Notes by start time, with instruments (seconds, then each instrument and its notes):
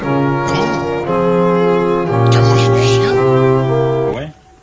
0.00 double bass C#3, trombone C#4, horn F4, violin A#4
0.53 double bass D#3
1.04 double bass F3, trombone C4, violin G#4
2.06 double bass A#2, trombone C#4, violin G4
3.11 double bass C3, trombone C4, horn E4
3.65 trombone A#3